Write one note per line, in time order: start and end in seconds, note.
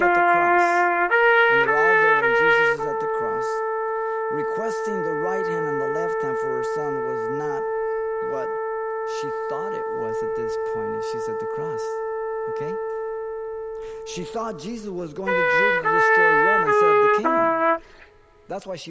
0.00 1.10 F4
1.10 1.65 A#4
1.66 2.21 A4
2.21 2.77 A#4
2.78 15.26 A4
15.26 15.81 B4
15.84 16.66 A4
16.66 17.21 G#4
17.24 17.80 E4